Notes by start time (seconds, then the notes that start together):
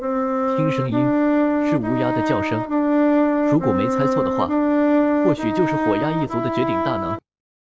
0.00 C4
0.90 D4
1.82 D#4
2.68 D4
3.59 C4
4.47 D4
5.37 D#4
6.29 E4